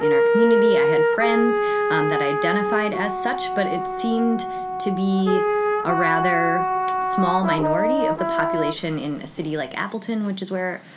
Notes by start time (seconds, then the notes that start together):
0.00 A#4
1.19 G#4
2.92 F#4
5.25 G#4
5.87 F#4
7.43 E4
7.61 D#4
8.17 E4